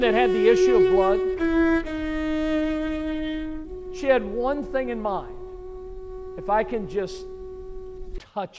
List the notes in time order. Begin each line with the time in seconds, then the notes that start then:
0.00 F#4
1.38 E4
1.84 D#4
3.64 F#4